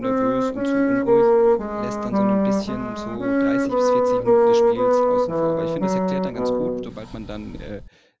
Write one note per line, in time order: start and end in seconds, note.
0.00 0.53 C4
0.54 1.05 C#4
1.05 1.57 A#3
1.58 2.10 G#3
2.10 2.63 G3
2.66 3.18 G#3
3.18 3.68 C#4
3.68 4.21 B3
4.24 4.75 A#3
4.75 5.27 B3
5.27 5.79 E3
5.79 6.32 F#3
6.32 6.85 B2